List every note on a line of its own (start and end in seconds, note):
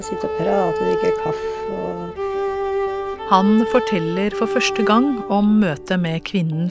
0.00 2.14 A4
2.14 3.18 G4
3.18 4.25 A4
4.30 5.37 G4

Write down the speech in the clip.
å sitte og prate og drikke kaffe. og... Han forteller for første gang om møtet med kvinnen